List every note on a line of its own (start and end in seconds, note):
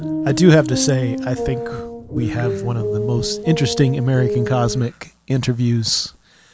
0.00 0.69 D#4
0.69 1.35 C4
1.35 2.04 A#3
2.11 2.40 D#3
2.40 2.75 G3
2.77 3.43 G#3
3.43 4.12 A#3
4.13 4.82 G#3